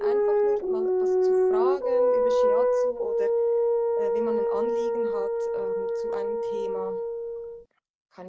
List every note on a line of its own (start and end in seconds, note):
0.00 0.59 G#4
0.62 1.80 F#4
1.80 2.95 B4
2.95 7.66 A#4